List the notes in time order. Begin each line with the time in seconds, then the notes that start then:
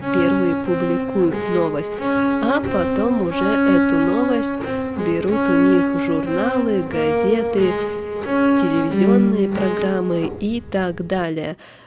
0.00 C#4
0.65 C4
1.32 G#3
1.98 C#4
2.66 C4
3.30 C#4
4.63 C4
4.96 G#3
5.29 C#4
6.25 C4
6.92 A#3
7.58 G#3
8.24 C#4
8.90 G3
9.57 G#3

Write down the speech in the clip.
первые публикуют новость, а потом уже эту новость берут у них журналы, газеты, телевизионные программы и так далее–